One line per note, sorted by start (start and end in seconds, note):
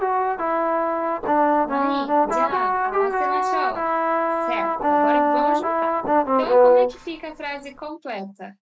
0.00 0.38 F#4
0.38 1.21 E4
1.26 1.68 D4
1.68 2.07 C#4
2.07 2.28 D4
2.29 2.50 E4
2.51 2.92 F#4
2.92 3.12 G4
3.12 3.74 F#4
3.74 4.79 E4
4.82 5.62 D4
5.62 6.04 E4
6.06 6.25 D4
6.25 6.46 C4
6.47 6.89 B3